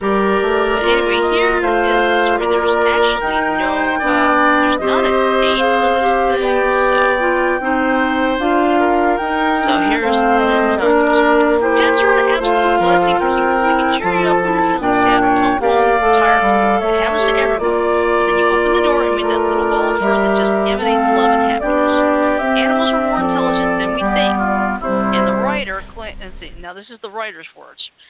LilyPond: <<
  \new Staff \with { instrumentName = "flute" } { \time 4/4 \tempo 4 = 75 d''4. dis''8 f''4 d''4 | g''2 dis''4 f''4 | g''2~ g''8 f''4 g''8~ | g''8 f''8 dis''8 d''4 c''4 f''8~ |
f''8 g''4 a''4 g''4 f''8~ | f''4 e''4 d''2~ | d''4 e''4 f''4 d''4 | e''4 d''2 c''4 | }
  \new Staff \with { instrumentName = "oboe" } { \time 4/4 ais'2 c''4 ais'4~ | ais'8 c''8 d''4 c''2 | d''4. c''4. ais'4~ | ais'8 c''4 ais'4 g'4 c''8 |
ais'16 a'16 ais'4 a'4 d''8 cis''8 d''8~ | d''4 cis''4 d''2 | ais'2 a'4 g'4~ | g'4 a'4 g'8 f'8 e'4 | }
  \new Staff \with { instrumentName = "clarinet" } { \time 4/4 g'4 f'2. | dis'4 d'4 g'4 gis'8 g'8~ | g'4 f'8 dis'4 f'4 dis'8 | d'8 c'4 d'4 e'8 g'8 f'8~ |
f'4 e'8 f'8 e'8 d'4 g'8 | a'4. g'8 f'2~ | f'4 g'4 c'4 d'4 | c'2 b4 g4 | }
  \new Staff \with { instrumentName = "bassoon" } { \time 4/4 g8 a8 ais4 a4 ais4 | dis'4 b4 c'2 | b4. c'4 d'4 dis'8~ | dis'8 a4 ais2 a8 |
f8 c'4 f4 ais,4 ais8 | a8 g8 a4 ais2 | a4 g4 a4 b4 | c'4 f4 g4 c4 | }
>>